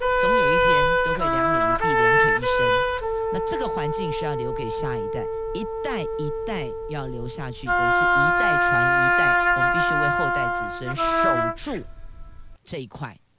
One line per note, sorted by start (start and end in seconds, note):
0.00 1.18 B4
1.18 1.78 E4
1.79 2.39 A4
2.42 3.01 B4
3.01 7.65 A4
7.65 10.95 F4
10.95 11.55 E4